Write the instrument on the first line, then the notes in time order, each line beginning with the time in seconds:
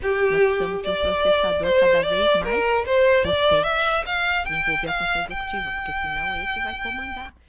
violin
0.02 G4
0.83 D5
1.63 C5
2.03 D5
2.44 A#4
2.86 C5
3.24 D5
3.63 E5
4.05 F5
4.45 G5
4.86 F5
5.29 G5